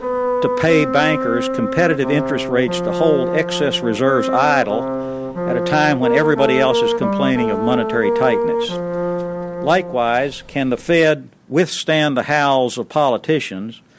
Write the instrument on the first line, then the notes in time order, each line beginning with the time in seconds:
bassoon
0.00 B3
0.65 C4
2.00 C3
2.65 F3
4.03 C4
4.66 C3
5.34 F3
6.00 A#3
6.34 A3
6.66 A#3
6.99 G3
7.33 A3
8.00 A#3
8.67 F3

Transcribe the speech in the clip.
to pay bankers competitive interest rates to hold excess reserves idle at a time when everybody else is complaining of monetary tightness? Likewise, can the Fed withstand the howls of politicians